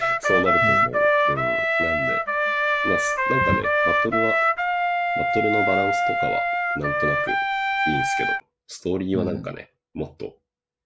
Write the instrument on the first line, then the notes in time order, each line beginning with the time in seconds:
trumpet
0.00 E5
0.23 D5
0.45 E5
0.93 D5
1.36 E5
2.26 D5
3.17 C5
3.63 D5
4.11 E5
4.57 F5
6.82 D5
7.26 G5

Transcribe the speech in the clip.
そうなると思う。うん。なんで、まあ、すなんかね、バトルは、バトルのバランスとかは、なんとなくいいんですけど、ストーリーはなんかね、もっと、